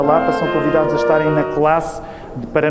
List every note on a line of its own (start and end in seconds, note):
0.00 0.81 A3
0.00 0.40 C4
0.00 0.81 C5
0.00 0.41 F5
0.40 1.20 F4
0.40 0.81 D#5
0.81 1.20 A#3
0.81 1.61 A#4
0.81 1.22 D5
1.20 1.60 D#3
1.20 1.62 F#4
1.20 1.62 D#5